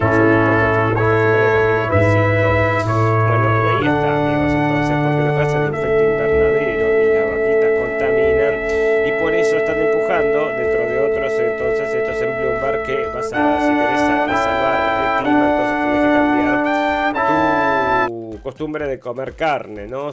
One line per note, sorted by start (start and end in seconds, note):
0.00 1.86 A2
0.00 0.96 C#4
0.00 0.93 E4
0.00 0.95 A4
0.95 3.83 E4
0.95 1.88 A4
0.95 1.90 C#5
1.88 2.85 G#2
1.88 2.84 B4
1.88 2.86 E5
2.85 3.78 A2
2.85 18.08 A4
2.85 3.81 C#5
3.78 5.68 D3
3.78 5.73 D4
3.78 5.72 F#5
5.72 13.34 A3
5.72 13.34 C#4
5.72 13.33 E5
13.33 14.29 D4
13.33 14.27 F#5
14.27 15.23 C#4
14.27 15.24 E4
14.27 15.22 G5
15.23 17.12 D4
15.23 17.14 D4
15.23 16.64 F#5
16.64 17.12 G5
17.12 18.07 C#4
17.12 18.08 E4
17.12 18.08 A5